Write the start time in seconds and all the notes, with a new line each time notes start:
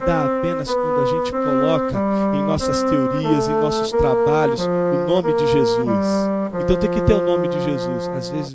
0.00 C4
0.66 B3
1.31 C4
1.92 G3
2.58 C4
3.23 A3
3.91 A#3
4.57 F3
5.22 A#3
5.85 G3
6.51 F3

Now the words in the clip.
dá apenas quando a gente coloca em nossas teorias, em nossos trabalhos, o nome de Jesus. Então tem que ter o nome de Jesus. Às vezes,